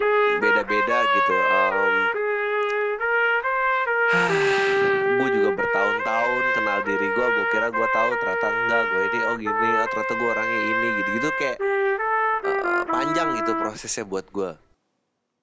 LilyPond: \new Staff \with { instrumentName = "trumpet" } { \time 4/4 \tempo 4 = 140 gis'4 ais'8 c''8 cis''4 c''4 | ais'4 gis'2 ais'4 | c''4 ais'4 g'2~ | g'4 ais'4 c''2 |
ais'2 c''4 ais'4~ | ais'2 a'4 c''4~ | c''2. g'4 | a'4 g'8 f'8 e'2 | }